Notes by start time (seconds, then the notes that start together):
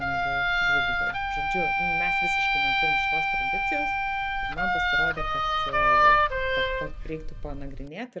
0.00 F5
1.13 G5
4.56 F5
5.16 D#5
5.72 D5
6.30 C5